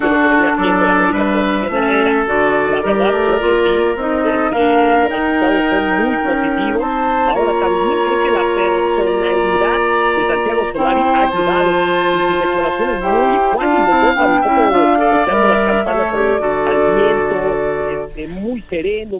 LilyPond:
<<
  \new Staff \with { instrumentName = "flute" } { \time 4/4 \tempo 4 = 106 a'4 d''4 e''2 | d''2. dis''4 | f''4 g''2. | a''4 ais''2.~ |
ais''2. g''4 | a''2. g''4 | a''4 g''4 f''4 e''4~ | e''8 d''2.~ d''8 | }
  \new Staff \with { instrumentName = "oboe" } { \time 4/4 fis'4 a'4 b'4 a'4~ | a'4 ais'2~ ais'8 a'8 | ais'1 | c''4 cis''2. |
d''2. c''4~ | c''1 | f''4. e''4 d''4. | cis''4 a'2. | }
  \new Staff \with { instrumentName = "clarinet" } { \time 4/4 d'2. cis'4 | fis'4 g'4 f'4 dis'4 | d'4 dis'2.~ | dis'4 f'2.~ |
f'2. e'4 | f'2. g'4 | f'8 e'8 d'8 e'8 f'8 a'8 ais'4 | a'8 g'8 fis'2. | }
  \new Staff \with { instrumentName = "bassoon" } { \time 4/4 d'4 fis4 g4 a4 | d4 g8 a8 ais4 c'4 | ais4 dis'2 cis'4 | c'4 ais2.~ |
ais2. c'4 | f2 f'4 e'4 | d'8 c'8 b8 cis'8 d'4 g4 | a4 d2. | }
>>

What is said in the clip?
de lo que venía haciendo la América con Miguel Herrera. La verdad, creo que sí, este, los resultados son muy positivos. Ahora también creo que la personalidad de Santiago Solari ha ayudado y sus declaraciones muy ecuánimes, ¿no? Tampoco echando las campanas al, al viento, este, muy sereno,